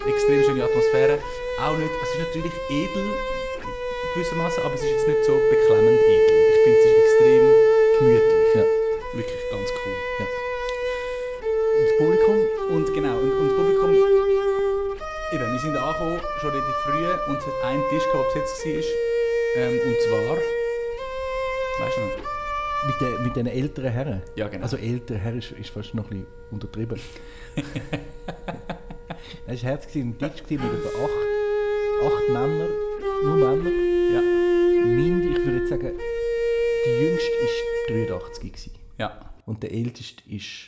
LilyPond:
\new Staff \with { instrumentName = "viola" } { \time 4/4 \tempo 4 = 50 gis'8 a'8 b'4 c''4 b'4 | a'2.~ a'8 b'8~ | b'4. a'4 g'4.~ | g'8 dis''4 d''4 c''4 ais'8~ |
ais'4. c''4 d''4 ais'8~ | ais'1~ | ais'4. gis'2 g'8 | f'2 ais'2 | }